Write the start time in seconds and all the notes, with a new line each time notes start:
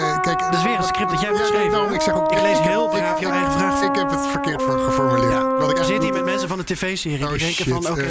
0.00 F#4
1.26 G#4
1.94 D#4
3.23 C#4
4.55 C4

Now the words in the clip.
kijk dat is weer een script dat jij hebt geschreven. Daarom, ik, zeg ook, ik lees heel braaf jouw eigen vraag. Ik heb het verkeerd geformuleerd. Ja. Wat ik zit hier met mensen van de tv-serie oh, die denken van, oké, okay,